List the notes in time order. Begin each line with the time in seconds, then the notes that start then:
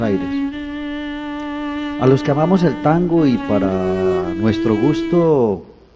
0.00 C#4
0.51 D4
3.16 C#4
3.71 F#4
4.24 E4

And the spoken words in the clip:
Aires. A los que amamos el tango y para nuestro gusto